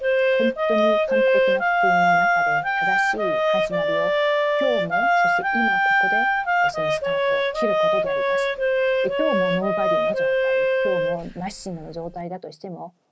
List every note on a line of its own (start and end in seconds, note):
0.00 0.53 C5
0.55 1.07 D#5
1.07 1.59 C5
1.59 2.63 F5
2.63 3.16 G5
3.16 3.69 D#5
3.70 4.88 D5
4.89 5.42 F5
5.42 6.44 G5
6.44 6.71 F5
6.73 6.99 D#5
7.01 7.53 C#5
7.53 8.04 D#5
8.04 8.56 C#5
8.57 9.08 C5
9.08 9.61 C#5
9.61 10.13 D#5
10.13 11.18 C5